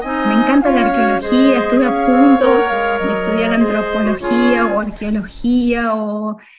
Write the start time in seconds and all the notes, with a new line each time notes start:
0.00 C4 D#4 D#5 G#5
0.61 C#4 F4 C#5 F5
0.93 F#4
1.20 G#3 G#4 C5 D#5
1.80 C#4 C#5 F5
2.10 C4
2.38 A#3 A#4 F#5
2.68 G#3 F5
2.98 F#3 D#5
3.57 G#3 G#4 C5
4.02 F#4
4.19 C#3 F4 G#4 C#5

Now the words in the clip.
Me encanta la arqueología, estuve a punto de estudiar antropología o arqueología o